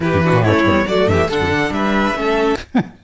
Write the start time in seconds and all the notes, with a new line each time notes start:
0.00 E3 E4 G4 B4
0.21 D4 F#4
0.43 A3 C#4 E4 C#5
0.63 G3 B3
0.87 F#3 A3 F#4 D5
1.08 E3 G4 E5
1.27 D3 D4 A4 F#5
1.70 G3 B4 E5
2.14 A3 C#4 A4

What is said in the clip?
your car for the next week, but